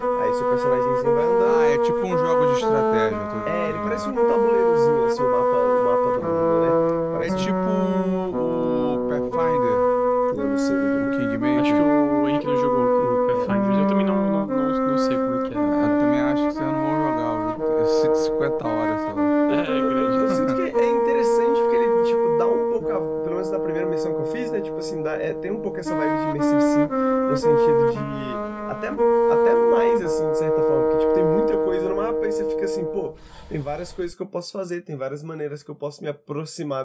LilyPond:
\new Staff \with { instrumentName = "bassoon" } { \time 4/4 \tempo 4 = 58 b4 ais4 b8 a8 gis4 | ais4 b4 e4 fis4 | b,4 b4 cis'4 d'4 | b4 g4 c'4 d'4 |
dis'4 dis4 dis'8 d'8 c'4 | ais2 dis2~ | dis4 dis'8 d'8 c'8 ais8 gis4 | ais4 dis2. | }